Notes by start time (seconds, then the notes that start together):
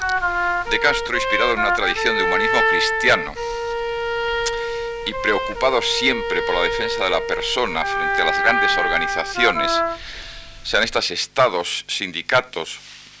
0.00 F#4
0.20 F4
0.64 A#4
1.12 C5
1.55 F4
1.80 G4
1.94 A4
3.36 A#4
5.11 C5
5.54 A#4
7.80 G4
9.34 F4
9.53 E4